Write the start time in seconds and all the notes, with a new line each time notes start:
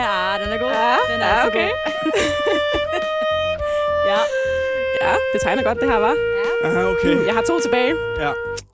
0.02 D#5
2.16 D5
2.86 D#5
3.57 D5
4.29 C5
5.74 A#4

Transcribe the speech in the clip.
Ah, den er god. Ja, den er ja, så okay. god. ja. Ja, det tegner godt, det her, var. Aha, okay. Jeg har to tilbage. Ja.